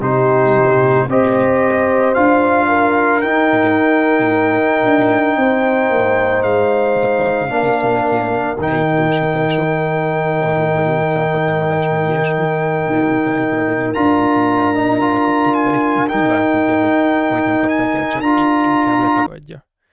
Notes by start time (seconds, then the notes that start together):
0.00 C3 D#4 G4 C5
1.07 C4 G4 C5 D#5
2.14 D4 F4 F5
2.68 A#4
3.21 D#4 G5
4.83 D4
5.36 C4 C5
5.89 A#3
6.42 G#3 F5
7.49 A#3 D4
7.55 A#4
8.58 D#3 D#4 G5
12.86 D#4
13.93 D4 F4 A#5
14.74 D#4
15.00 F4
15.54 G#5
16.08 D#4 G5
17.69 G#5
18.20 D4 F4 A#5